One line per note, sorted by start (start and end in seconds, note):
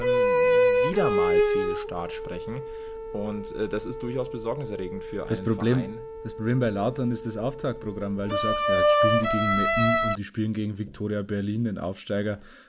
0.00 0.92 B4
0.94 1.84 G#4
1.84 8.30 A4
8.30 9.22 D5
9.23 10.15 E5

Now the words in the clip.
einem wieder mal Fehlstart sprechen. Und äh, das ist durchaus besorgniserregend für das einen Problem, Verein. Das Problem bei Lautern ist das Auftaktprogramm, weil du sagst, ja, jetzt spielen die gegen Meppen und die spielen gegen Viktoria Berlin, den Aufsteiger